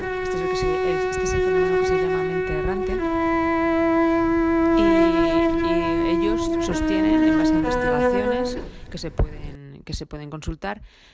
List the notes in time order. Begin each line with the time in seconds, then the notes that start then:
0.00 F#4
2.98 E4
6.72 D#4
7.63 B3